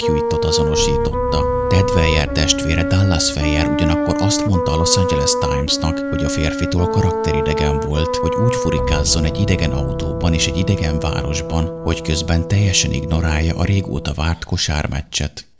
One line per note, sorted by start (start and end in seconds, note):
0.00 1.10 A#3
1.10 2.23 B3
2.24 3.37 C#4
3.39 4.51 D4
4.51 5.64 B3
5.64 6.76 C#4
6.76 7.89 A3
7.91 9.04 B3
9.04 14.14 E3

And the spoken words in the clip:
Hewittot azonosította. Ted Weyer testvére Dallas Weyer ugyanakkor azt mondta a Los Angeles Timesnak, hogy a férfitől karakteridegen volt, hogy úgy furikázzon egy idegen autóban és egy idegen városban, hogy közben teljesen ignorálja a régóta várt kosármeccset.